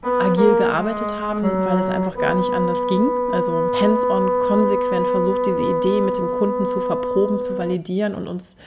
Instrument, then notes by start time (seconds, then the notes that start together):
bassoon
0.03 B3
0.36 A#3
0.73 G#3
1.41 F#3
2.15 B3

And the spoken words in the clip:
agil gearbeitet haben, weil es einfach gar nicht anders ging. Also hands-on, konsequent versucht, diese Idee mit dem Kunden zu verproben, zu validieren und uns